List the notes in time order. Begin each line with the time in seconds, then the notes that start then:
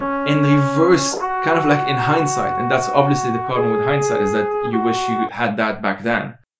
0.00 C#4
1.20 F#4
3.54 G#4
4.72 F#4